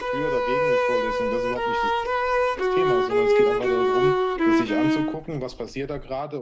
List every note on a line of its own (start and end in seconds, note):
0.00 1.55 B4
1.55 2.05 A#4
2.05 2.57 B4
2.59 3.09 F#4
3.09 3.61 G#4
3.63 4.39 F#4
4.39 4.65 E4
4.67 5.19 D#4